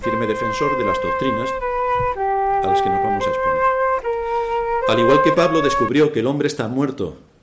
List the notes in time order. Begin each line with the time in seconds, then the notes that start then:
0.02 C5
1.60 B4
2.15 G4
3.19 C5
4.03 A#4
4.81 C5
5.35 C#5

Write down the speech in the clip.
firme defensor de las doctrinas a las que nos vamos a exponer. Al igual que Pablo descubrió que el hombre está muerto